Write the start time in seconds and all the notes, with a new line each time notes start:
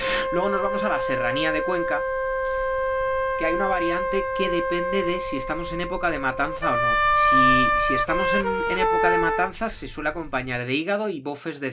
0.00 C5
6.61 D5
8.07 C5
8.43 A#4
8.78 A4